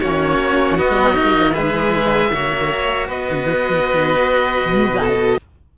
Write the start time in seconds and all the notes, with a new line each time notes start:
0.00 A#3 C#4 F#4 C#5
0.77 B3 D#5
1.13 A#3 D#4
1.53 G#3 G#4 B4 E5
2.31 A#3 F#4 C#5
3.07 B3 B4 D#5
4.61 B2
4.99 A4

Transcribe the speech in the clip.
And I'm so happy that I'm bringing back a little bit in this season you guys